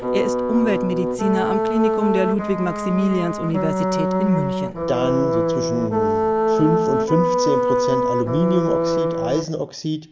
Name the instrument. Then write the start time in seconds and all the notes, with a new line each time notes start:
bassoon
0.00 B2
1.18 A3
2.37 G#3
3.52 F#3
4.74 E3
5.90 A3
7.06 B3
8.25 E3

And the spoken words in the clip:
Er ist Umweltmediziner am Klinikum der Ludwig-Maximilians-Universität in München. Dann so zwischen 5 und 15 Prozent Aluminiumoxid, Eisenoxid